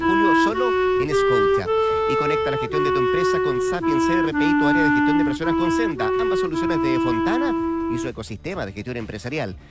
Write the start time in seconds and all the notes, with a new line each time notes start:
0.00 E4
0.51 F#4
1.08 G4
1.64 A4
2.69 F#4
3.78 E4
4.30 D4
5.39 E4
5.95 F#4
6.50 E4